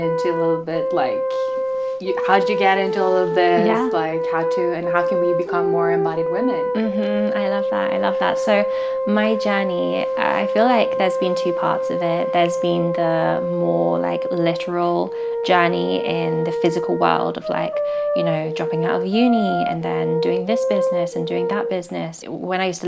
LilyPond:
\new Staff \with { instrumentName = "horn" } { \time 4/4 \tempo 4 = 88 b'4 c''2 b'4 | a'2 b'4 c''4 | g'4 b'4 c''2~ | c''1~ |
c''1~ | c''2 ais'2~ | ais'4. dis''8 d''4 ais'4 | f''4 ais'4 c''4 ais'4 | }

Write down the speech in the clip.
into a little bit like you, how did you get into all of this? Yeah. Like how to and how can we become more embodied women? Mm-hmm. I love that. I love that. So, my journey, I feel like there's been two parts of it. There's been the more like literal journey in the physical world of like, you know, dropping out of uni and then doing this business and doing that business. When I used to